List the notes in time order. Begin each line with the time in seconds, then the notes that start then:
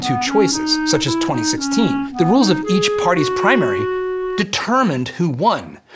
0.00 B3
0.26 C#4
0.51 D#4
1.04 E4
1.30 D#4
1.56 C#4
2.11 B3
2.37 D#4
2.63 G#4
3.12 F#4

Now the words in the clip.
two choices, such as 2016. The rules of each party's primary determined who won.